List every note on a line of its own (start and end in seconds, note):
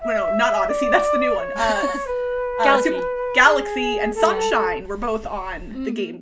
0.00 0.68 E5
0.68 1.37 D5
1.38 2.06 C#5
2.06 3.44 B4
3.45 4.13 G#4
4.15 4.84 A4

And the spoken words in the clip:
Well, no, not Odyssey. That's the new one. Uh, uh, Galaxy Super- Galaxy and Sunshine were both on the Mhm.